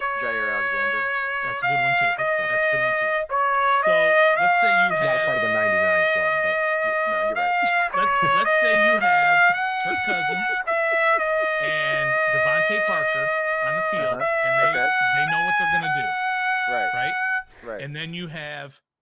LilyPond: \new Staff \with { instrumentName = "trumpet" } { \time 4/4 \tempo 4 = 110 cis''2. f''4 | dis''2 cis''4 dis''4 | f''4 dis''2.~ | dis''4. f''4 cis''4 dis''8~ |
dis''8 f''4 fis''2 e''8~ | e''8 dis''2.~ dis''8~ | dis''2 e''4 fis''4 | gis''4 fis''2. | }